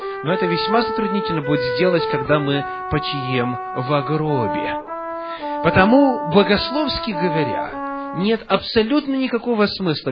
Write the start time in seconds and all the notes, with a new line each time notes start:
0.00 G4
0.27 A4
1.42 B4
1.97 A4
2.27 G4
2.52 F#4
4.26 D4
4.86 E4
5.39 D4
6.55 E4
7.11 D4
7.71 C#4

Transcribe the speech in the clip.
Но это весьма затруднительно будет сделать, когда мы почием в гробе. Потому, богословски говоря, нет абсолютно никакого смысла.